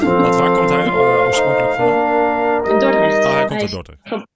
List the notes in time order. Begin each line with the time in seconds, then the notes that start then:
0.00 F3 C4 A4 F5
0.86 A3 F4 C5
1.35 D#4
1.77 A#3 D4 A#4
2.63 G3 D#4 D#5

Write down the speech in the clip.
Want waar komt hij uh, oorspronkelijk vandaan? Dordrecht. Oh, hij komt uit Dordrecht.